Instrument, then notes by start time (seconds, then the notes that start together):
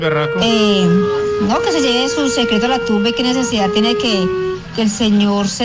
clarinet
0.00 A#4
0.47 G#4
1.51 A#4
3.55 G#4
4.06 F#4